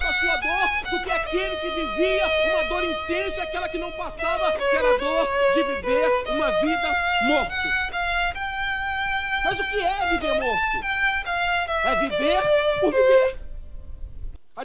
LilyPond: \new Staff \with { instrumentName = "violin" } { \time 4/4 \tempo 4 = 144 fis''4 gis''4 fis''8 e''8 dis''4~ | dis''1~ | dis''2 e''8 dis''8 cis''8 b'8 | cis''2 b'4 dis''4 |
f''2 fis''4 f''4 | g''1 | f''8 dis''8 a''4 g''4 f''4 | e''4 d''2 c''4 | }